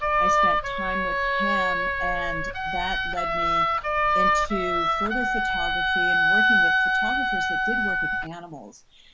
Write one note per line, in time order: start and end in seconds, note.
0.00 0.63 D5
0.63 2.54 C#5
2.54 3.16 F#5
3.16 3.80 E5
3.83 4.47 D5
4.49 5.09 E5
5.09 8.27 F#5